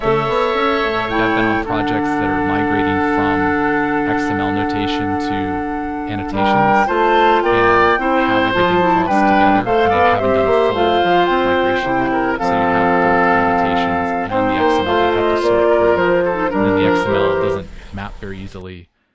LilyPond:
<<
  \new Staff \with { instrumentName = "flute" } { \time 4/4 \tempo 4 = 109 e''2 g''4 fis''4~ | fis''1~ | fis''2.~ fis''8 g''8~ | g''8 a''4 g''2 a''8~ |
a''8 g''4 f''4 e''4 f''8~ | f''8 g''2 f''4.~ | f''2 g''4 f''8 dis''8 | d''4 c''4 ais'4 c''4 | }
  \new Staff \with { instrumentName = "oboe" } { \time 4/4 cis''2. a'4~ | a'1~ | a'2.~ a'8 ais'8~ | ais'8 c''4 d''4 c''4.~ |
c''8 b'4 c''8 d''8 c''4.~ | c''2 ais'8 a'4.~ | a'2 c''2~ | c''8 ais'4 a'8 ais'2 | }
  \new Staff \with { instrumentName = "clarinet" } { \time 4/4 a'2 e'4 d'4~ | d'1~ | d'1~ | d'8 f'2 e'4 f'8 |
e'8 d'4 a'4 g'4 f'8~ | f'4. e'4 c'4.~ | c'2 dis'4 f'4~ | f'4.~ f'16 dis'16 d'4 g'4 | }
  \new Staff \with { instrumentName = "bassoon" } { \time 4/4 a8 b8 cis'8 a4. d4~ | d1~ | d2.~ d8 g8~ | g8 a4 ais4 c'4 f8~ |
f8 g4 a8 b8 c'8 ais8 a8 | f8 c'4 c4 f4.~ | f2 c'8 ais8 a4 | ais4 f4 g8 f8 e4 | }
>>